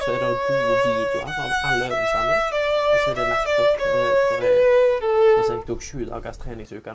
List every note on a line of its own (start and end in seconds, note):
0.00 1.25 C#5
1.26 1.89 F#5
1.90 2.51 E5
2.51 3.14 D5
3.16 3.45 E5
3.45 3.76 D5
3.78 4.40 C#5
4.40 5.00 B4
5.00 5.62 A4